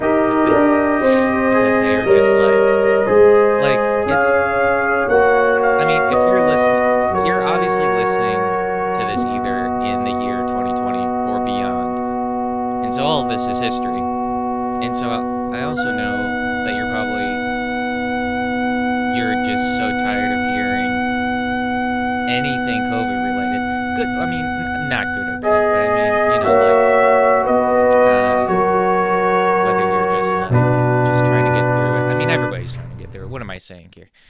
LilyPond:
<<
  \new Staff \with { instrumentName = "trumpet" } { \time 4/4 \tempo 4 = 59 dis''1 | f''4 fis''8 f''8 dis''4 cis''4~ | cis''4 dis''2.~ | dis''2.~ dis''8 fis''8~ |
fis''1~ | fis''1~ | fis''4 dis''4 e''4 dis''4 | cis''2 b'2 | }
  \new Staff \with { instrumentName = "horn" } { \time 4/4 ais'4 c''4 cis''4 c''4 | cis''2~ cis''8 b'8 ais'4~ | ais'4 b'2.~ | b'1~ |
b'1~ | b'1~ | b'2 cis''4 b'4 | ais'2 fis'2 | }
  \new Staff \with { instrumentName = "trombone" } { \time 4/4 g'4. gis'8 ais'4 gis'4~ | gis'4 fis'2.~ | fis'1~ | fis'2.~ fis'8 dis'8~ |
dis'1~ | dis'1~ | dis'4 gis'4 fis'2~ | fis'2 d'2 | }
  \new Staff \with { instrumentName = "tuba" } { \time 4/4 dis'8 d'8 c'4 g4 gis4 | cis'4 ais4 b4 fis4~ | fis4 b2.~ | b1~ |
b1~ | b1~ | b2 ais4 b4 | fis2 b,2 | }
>>